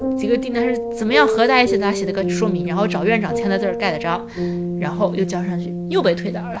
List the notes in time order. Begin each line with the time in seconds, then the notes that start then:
0.00 C4
0.53 A#3
1.09 A3
1.65 G3
2.19 F3
3.28 A#3
4.35 F3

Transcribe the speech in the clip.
几个订单是怎么样合在一起的，写了个说明，然后找院长签的字儿盖的章，然后又交上去，又被退单了。